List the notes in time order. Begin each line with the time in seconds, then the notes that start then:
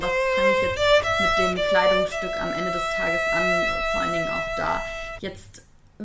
0.00 C5
0.76 D5
1.03 E5
1.56 D5
2.11 E5